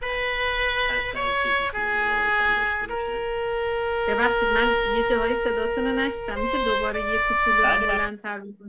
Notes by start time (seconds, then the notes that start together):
0.01 B4
1.14 C#5
1.73 G#4
2.89 A#4
6.35 C5
6.93 D5